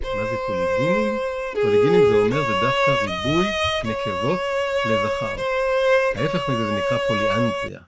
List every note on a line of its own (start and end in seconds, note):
0.03 1.55 C5
1.55 2.31 G#4
2.31 3.06 C#5
3.06 3.83 D#5
3.84 5.37 C#5
5.37 6.14 C5
6.16 7.69 C#5